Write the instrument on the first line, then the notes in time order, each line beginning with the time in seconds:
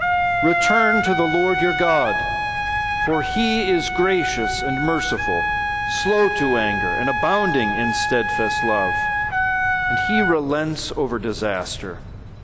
trumpet
0.00 F5
1.03 F#5
2.05 G#5
3.11 F#5
5.17 G#5
9.31 F#5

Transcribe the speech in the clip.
Return to the Lord your God, for he is gracious and merciful, slow to anger, and abounding in steadfast love and he relents over disaster.